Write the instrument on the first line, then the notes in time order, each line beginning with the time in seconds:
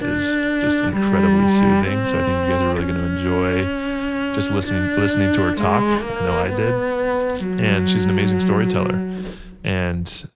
cello
0.00 D4
0.92 G3
1.84 C4
2.78 C#4
4.65 D4
5.56 G#3
6.00 A#3
6.47 B3
7.39 F#3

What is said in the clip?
is just incredibly soothing. So I think you guys are really going to enjoy just listening listening to her talk. I know I did, and she's an amazing storyteller. And